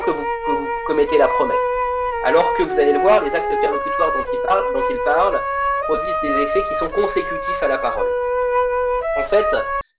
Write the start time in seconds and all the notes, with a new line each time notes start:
0.00 A#4
1.06 B4
2.11 A#4
2.65 F#4
3.19 G#4
3.71 C#5
4.25 B4
5.30 C#5
5.82 D#5
6.91 C#5
7.97 B4
9.01 E5
9.28 D#5
9.56 C#5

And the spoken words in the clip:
que vous, que vous, commettez la promesse. Alors que vous allez le voir, les actes perlocutoires dont il, parle, produisent des effets qui sont consécutifs à la parole. En fait,